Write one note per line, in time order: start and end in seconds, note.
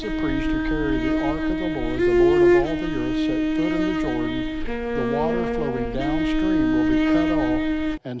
0.00 1.98 D#4
1.98 2.65 F4
2.65 4.65 D#4
4.66 5.99 A#3
5.99 7.98 D#4